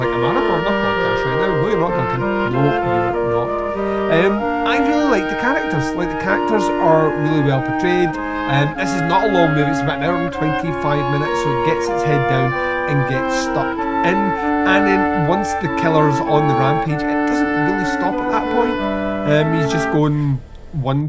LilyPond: <<
  \new Staff \with { instrumentName = "flute" } { \time 4/4 \tempo 4 = 96 d''2 c''2 | f''4 d''4 dis''4 f''4 | g''4. gis''8 ais''4 gis''4 | g''4 gis''4 f''2~ |
f''8 fis''8 gis''4 ais''4 f''4 | g''2 a''4 fis''4~ | fis''8 g''8 a''4 g''4 fis''4~ | fis''2 e''2 | }
  \new Staff \with { instrumentName = "oboe" } { \time 4/4 ais'2. a'8 ais'8 | c''8 a'8 ais'2.~ | ais'1~ | ais'4 c''4 gis'2 |
cis''8 c''8 cis''2 d''4~ | d''4 c''8 ais'8 a'2~ | a'2 cis''4 a'4~ | a'4 b'2 a'8 g'8 | }
  \new Staff \with { instrumentName = "clarinet" } { \time 4/4 f'4 g'2 f'4~ | f'2 g'4 d'4 | dis'2 f'2 | dis'2 cis'2~ |
cis'8 dis'8 f'2.~ | f'4 e'2 d'4~ | d'4 e'2 d'4~ | d'2. cis'4 | }
  \new Staff \with { instrumentName = "bassoon" } { \time 4/4 ais8 a8 g8 f8 dis4 f8 g8 | a8 f8 ais8 gis8 g4 ais4 | dis'2 d'2 | dis'4 gis4 cis'2~ |
cis'2 ais2 | b4 c'4 cis'4 d'4~ | d'4 cis'4 a4 d'4~ | d'8 cis'8 b8 a8 g4 a4 | }
>>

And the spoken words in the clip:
like, Am I recording a podcast right now? No, you're not, Duncan. No, you're not. Um, I really like the characters. Like the characters are really well portrayed. Um, this is not a long movie; it's about an hour and twenty-five minutes, so it gets its head down and gets stuck in. And then once the killer's on the rampage, it doesn't really stop at that point. Um, he's just going one